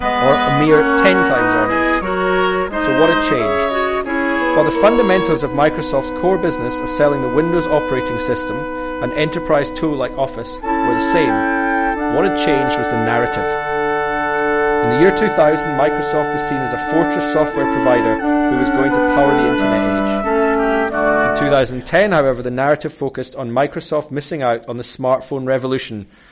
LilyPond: <<
  \new Staff \with { instrumentName = "flute" } { \time 4/4 \tempo 4 = 89 dis''4 cis''4 dis''4 cis''4 | dis''4 e''8 dis''8 cis''4 fis''4~ | fis''1~ | fis''2.~ fis''8. a''16~ |
a''8. g''4 fis''2~ fis''16~ | fis''1~ | fis''2 a''4 fis''4~ | fis''4 e''2 d''4 | }
  \new Staff \with { instrumentName = "oboe" } { \time 4/4 b'4 fis'4. gis'8 ais'4 | c''4 cis''4 gis'4 cis''4 | b'1~ | b'2.~ b'8. a'16~ |
a'1~ | a'1~ | a'1 | b'2 a'8 g'8 fis'4 | }
  \new Staff \with { instrumentName = "clarinet" } { \time 4/4 b4 cis'4 dis'8 e'8 fis'4 | dis'4 gis'8 fis'8 e'2 | dis'1~ | dis'2.~ dis'8. e'16~ |
e'4.~ e'16 d'2~ d'16~ | d'1~ | d'2 e'4 d'4~ | d'2 cis'4 a4 | }
  \new Staff \with { instrumentName = "bassoon" } { \time 4/4 gis4 ais4 b4 fis4 | gis4 cis4 cis'8 b8 ais4 | b1~ | b2.~ b8. cis'16~ |
cis'4.~ cis'16 d'2 d16~ | d1~ | d4 d'4 cis'4 d'8 cis'8 | b8 a8 g4 a4 d4 | }
>>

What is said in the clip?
or a mere 10 times earnings. So what had changed? While the fundamentals of Microsoft's core business of selling the Windows operating system, an enterprise tool like Office, were the same, what had changed was the narrative. In the year 2000, Microsoft was seen as a fortress software provider who was going to power the internet age. In 2010, however, the narrative focused on Microsoft missing out on the smartphone revolution